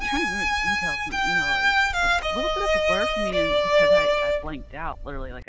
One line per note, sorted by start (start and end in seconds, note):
0.00 1.10 G#5
1.11 1.93 G5
1.93 2.20 F5
2.22 3.32 D#5
3.32 4.42 D5